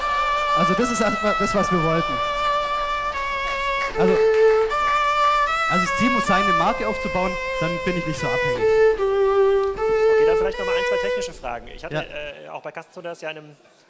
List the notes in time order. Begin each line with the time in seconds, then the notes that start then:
0.00 D5
0.81 E5
1.57 D5
3.12 C#5
3.94 A4
4.69 D5
5.47 E5
5.85 C#5
6.25 D5
6.64 C5
8.18 B4
8.58 A4
8.97 G4
9.77 A4
10.52 B4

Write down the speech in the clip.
Also das ist das, was wir wollten. Also, also das Ziel muss sein, eine Marke aufzubauen, dann bin ich nicht so abhängig. Okay, dann vielleicht noch mal ein, zwei technische Fragen. Ich hatte ja. äh, auch bei Kastenzodas ja in einem